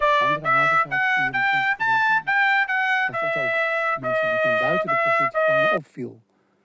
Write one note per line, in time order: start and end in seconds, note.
0.00 0.42 D5
0.44 0.88 E5
0.90 1.32 F#5
1.32 1.77 G5
1.79 2.23 A5
2.26 2.67 G5
2.67 3.12 F#5
3.13 4.01 E5
4.02 4.86 D#5
4.86 5.31 E5
5.34 5.78 D#5